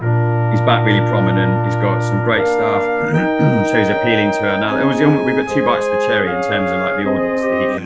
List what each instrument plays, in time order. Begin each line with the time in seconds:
0.00 tuba A#2, trombone D4, horn F4, trumpet A#4
2.33 tuba A#3, horn A#4, trumpet F5
3.11 trombone D#4, tuba D#4, trumpet G5
3.90 tuba C#4
4.66 tuba C4, horn G#4, trumpet G#5
5.46 tuba G#3, trombone G#4, horn C5
6.21 tuba C#4, horn C#5, trumpet F5
7.03 tuba C4, horn C5, trumpet D#5
7.41 trombone G4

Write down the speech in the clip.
he's back really prominent. He's got some great stuff, so he's appealing to another. It was we've got two bites of the cherry in terms of like the audience that he can